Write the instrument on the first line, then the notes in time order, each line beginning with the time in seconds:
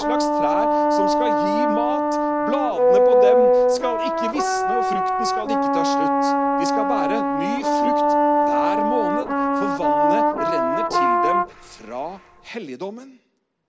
trombone
0.00 D4
2.73 B3
3.80 E4
4.36 F#4
5.44 C#4
7.61 D4
9.27 C#4
9.80 D4
10.36 E4
10.92 F4